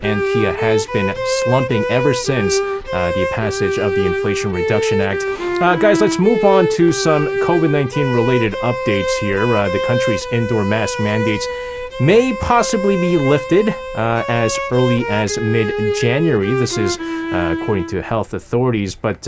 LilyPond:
\new Staff \with { instrumentName = "violin" } { \time 4/4 \tempo 4 = 106 g'4 a'8 b'8 c''4 b'4 | g'4 c''4 g'2 | a'4 g'8 f'8 e'4 a'4 | g'2 b'4 c''4~ |
c''8 b'8 c''4 b'2~ | b'4 c''2.~ | c''4 cis''4 c''8 ais'8 gis'4~ | gis'4 g'8 f'8 e'2 | }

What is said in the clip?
and Kia has been slumping ever since uh, the passage of the Inflation Reduction Act. Uh, guys, let's move on to some COVID 19 related updates here. Uh, the country's indoor mask mandates may possibly be lifted uh, as early as mid January. This is uh, according to health authorities. But